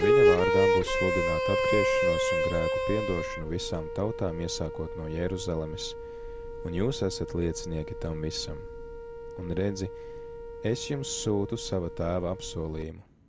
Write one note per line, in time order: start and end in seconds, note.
0.00 0.39 G#4
0.39 0.81 A#4
0.86 3.42 C5
3.42 12.82 A#4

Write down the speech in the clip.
viņa vārdā būs sludināta atgriešanos un grēku piedošanu visām tautām, iesākot no Jeruzalemes, un jūs esat liecinieki tam visam. Un redzi, es jums sūtu sava tēva apsolījumu,